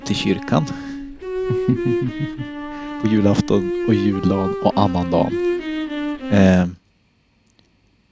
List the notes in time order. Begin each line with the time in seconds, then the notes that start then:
0.00 C#4
1.21 F#4
1.75 F4
2.07 D#4
2.38 D4
3.52 F4
4.11 G4
4.71 C4
5.29 F4
5.59 D#4
5.87 D4
6.19 C4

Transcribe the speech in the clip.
till kyrkan? på julafton och juldagen och annandagen. Eh,